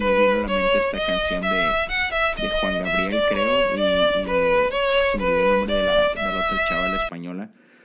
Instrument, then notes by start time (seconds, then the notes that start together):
violin
0.00 B4
0.47 C#5
0.93 D#5
1.42 E5
1.88 F#5
2.11 E5
2.36 D#5
2.84 E5
3.11 D5
3.34 C#5
3.77 D5
4.27 B4
4.70 C#5
5.19 B4
5.68 D5
6.16 E5